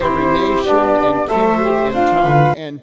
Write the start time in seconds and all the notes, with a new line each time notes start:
0.00 C4 E4 G4 C5
0.64 B3 D4 D5
1.27 A3 A4 C5 E5
1.61 G4
1.91 D4 F4 F5
2.22 D3 B4